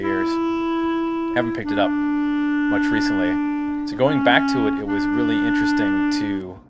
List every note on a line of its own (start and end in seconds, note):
0.00 1.60 E4
1.63 4.02 D4
4.02 4.82 C#4
4.85 6.41 D4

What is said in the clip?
years. Haven't picked it up much recently. So going back to it, it was really interesting to